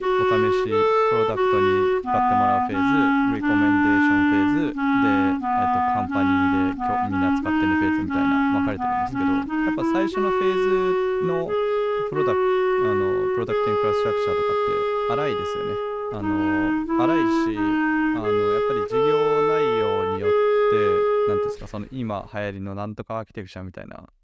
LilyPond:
\new Staff \with { instrumentName = "clarinet" } { \time 4/4 \tempo 4 = 89 fis'4 a'4 fis'4 b4 | cis'4 d'2 cis'4 | b4 cis'4 b8 cis'8 dis'4 | cis'4 b8 cis'8 dis'8 e'8 fis'4~ |
fis'4 gis'4 fis'2 | gis'1 | dis'4 e'4 dis'4 gis'4 | a'2 gis'2 | }